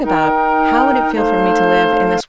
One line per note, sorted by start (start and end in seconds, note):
0.00 2.18 D#4
0.00 1.12 D#4
0.00 1.13 A#4
0.00 1.14 G5
1.12 2.20 A3
1.12 2.20 C5
1.12 2.20 F5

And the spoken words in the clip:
about how would it feel for me to live in this